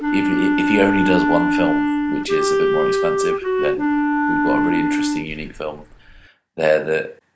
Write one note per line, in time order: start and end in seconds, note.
0.00 2.25 D4
2.27 3.40 G4
3.41 3.76 F#4
3.76 5.26 D4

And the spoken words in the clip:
If if he only does one film, which is a bit more expensive, then we've got a really interesting, unique film there that